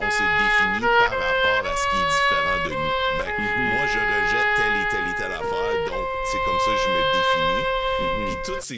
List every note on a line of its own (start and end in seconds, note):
0.00 0.81 G#4
0.81 1.08 A#4
1.11 1.63 C5
1.63 2.70 C#5
2.70 3.24 C5
3.25 5.39 G#4
5.39 5.91 A#4
5.91 8.61 C5